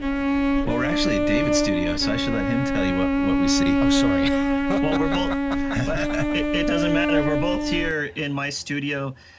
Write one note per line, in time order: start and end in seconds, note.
0.00 0.66 C#4
0.67 1.99 D4
1.99 5.95 C#4
5.96 7.91 D4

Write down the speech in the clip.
Well, we're actually at David's studio, so I should let him tell you what, what we see. Oh, sorry. well, we're both. it, it, doesn't matter. We're both here in my studio.